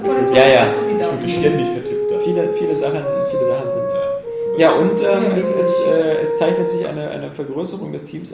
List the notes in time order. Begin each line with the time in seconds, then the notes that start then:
0.01 G4
0.57 G#4
1.19 F4
1.81 G#4
3.00 C#5
3.30 C5
3.60 C#5
4.23 A#4
5.39 C5
5.98 A#4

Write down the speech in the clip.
ich vor den Ja, Smileys ja. so die Ich Daumen. wirklich ständig vertippt da. Viele, viele Sachen, viele Sachen sind. Ja. Ja, und ähm, Ja, es, es, äh, es zeichnet sich eine, eine Vergrößerung des Teams